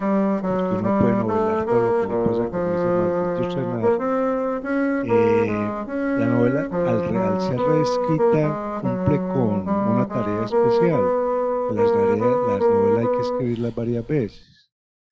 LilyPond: \new Staff \with { instrumentName = "bassoon" } { \time 4/4 \tempo 4 = 143 g4 fis4 g4 a4 | ais4 ais,4 f2~ | f4 ais8 c'4. cis'4 | ais4 gis4 cis'2 |
f4 fis4 b4. ais8 | gis4 fis2 g4 | gis4 ais4 b2 | ais4 b4 ais4 b4 | }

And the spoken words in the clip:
porque uno puede novelar todo lo que le pasa, como dice Marvin Yusenar, eh, la novela al, ser reescrita cumple con una tarea especial que las, las novelas hay que escribirlas varias veces,